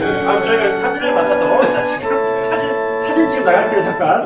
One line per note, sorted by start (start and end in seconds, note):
0.00 0.99 F#3
0.00 1.00 C#4
0.00 1.00 A4
0.00 1.00 F#5
0.99 1.99 B3
0.99 2.01 D4
0.99 1.98 B4
0.99 2.00 G#5
1.98 4.01 A3
1.98 4.01 E4
1.98 3.98 C#5
1.98 4.01 A5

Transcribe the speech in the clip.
아, 저희가 사진을 받아서 자 지금 사진 사진 지금 나갈게요 잠깐.